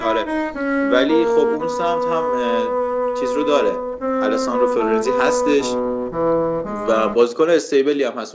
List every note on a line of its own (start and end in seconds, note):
0.00 0.25 E4
0.25 0.52 D#4
0.54 1.07 C#4
1.08 1.58 A#3
1.58 3.97 B3
4.00 4.50 C4
4.50 4.76 B3
4.77 5.04 A3
5.04 5.57 B3
5.57 6.10 B2
6.11 6.63 E3
6.63 7.16 G#3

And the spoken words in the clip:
آره. ولی خب اون سمت هم چیز رو داره. الساندرو فلورنزی هستش و بازیکن استیبلی هم هست.